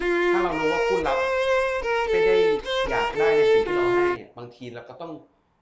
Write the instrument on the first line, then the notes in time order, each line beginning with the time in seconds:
violin
0.00 F4
0.51 A#4
1.04 C5
1.81 A#4
2.07 A4
2.65 C5
2.87 A#4
3.15 A4
3.65 F4